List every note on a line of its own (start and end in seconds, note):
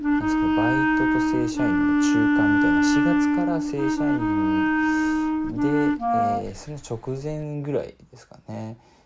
0.00 0.19 D4
0.19 1.53 D#4
1.53 3.75 D4
3.75 3.95 D#4
3.95 4.17 D4
4.17 5.51 D#4
5.53 5.97 D4
5.97 6.41 A#3